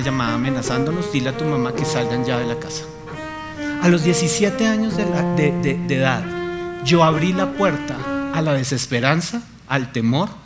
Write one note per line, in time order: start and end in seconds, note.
0.01 0.23 D#4
0.24 0.43 D4
0.43 0.65 C4
0.67 0.89 A#3
0.89 1.32 G#3
1.32 1.76 A#3
1.77 3.11 D#3
3.13 3.56 D#4
3.56 3.99 D4
3.99 4.44 A#3
4.45 4.89 C4
4.91 6.22 F3
6.22 6.87 F4
6.87 7.10 E4
7.13 7.31 D4
7.31 7.53 C#4
7.54 7.98 D4
8.00 8.44 C#4